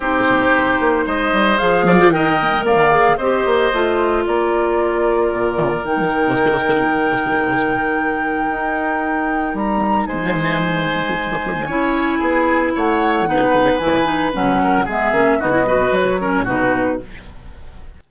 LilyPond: <<
  \new Staff \with { instrumentName = "flute" } { \time 4/4 \tempo 4 = 113 c''2 dis''4 f''4 | g''4 f''4 dis''2 | d''2. g''4~ | g''1~ |
g''2 ais''4 gis''4~ | gis''1 | fis''2 gis''4 fis''4 | e''4 dis''4 cis''4 b'4 | }
  \new Staff \with { instrumentName = "oboe" } { \time 4/4 g'2 c''4. d''8 | dis''4 d''4 c''2 | ais'1~ | ais'1~ |
ais'2. c''4~ | c''2 cis''4 gis'4 | cis''4 b'2~ b'8 ais'8 | gis'4 fis'8 b'4 ais'8 fis'4 | }
  \new Staff \with { instrumentName = "clarinet" } { \time 4/4 dis'2. gis'4 | ais'4. gis'8 g'4 f'4~ | f'2. dis'4~ | dis'1~ |
dis'1~ | dis'2 e'2~ | e'4 dis'4 e'8 dis'8 cis'4 | b8 cis'8 dis'16 e'16 fis'4 cis'8 dis'4 | }
  \new Staff \with { instrumentName = "bassoon" } { \time 4/4 c'4. ais8 gis8 g8 f4 | dis4 ais4 c'8 ais8 a4 | ais2 ais,4 dis4~ | dis1 |
dis'2 g4 gis4~ | gis2 cis'4 b4 | a4 b4 e4 fis4 | gis8 ais8 b4 fis4 b,4 | }
>>